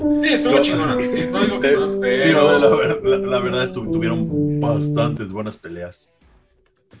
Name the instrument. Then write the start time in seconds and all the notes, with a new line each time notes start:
tuba
0.00 D4
0.86 B3
1.71 G3
2.58 A3
3.02 G3
3.42 F#3
3.86 E3
4.29 D3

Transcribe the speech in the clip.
Sí, estuvo No. chingona. Sí, no digo que no, Digo, pero. la, ver- la- la verdad tuvieron bastantes buenas peleas.